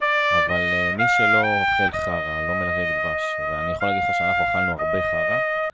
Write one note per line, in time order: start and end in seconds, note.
0.00 0.48 D5
0.48 0.95 D#5
0.98 1.43 F5
1.43 1.90 G5
1.92 3.80 D#5
3.80 4.75 F5
4.78 5.70 D#5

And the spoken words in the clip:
אבל uh, מי שלא אוכל חרא, לא מלקק דבש, ואני יכול להגיד לך שאנחנו אכלנו הרבה חרא,